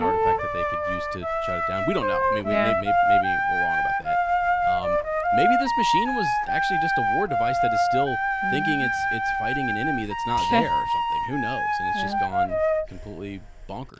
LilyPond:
\new Staff \with { instrumentName = "flute" } { \time 4/4 \tempo 4 = 149 a'4 d''2 e''4~ | e''4 c''4 e''4 f''4 | g''2 f''2 | d''8 dis''8 f''4 ais''4 gis''4 |
g''2 f''2 | g''1~ | g''4 ais''2. | gis''2 g''8 f''8 dis''4 | }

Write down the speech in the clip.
artifact that they could use to shut it down. We don't know. I mean, we Mm-hmm. Yeah. may, may, maybe we're wrong about that. Um, maybe this machine was actually just a war device that is still thinking it's it's fighting an enemy that's not Mm-hmm. There or something. Who knows? And it's just gone completely bonkers.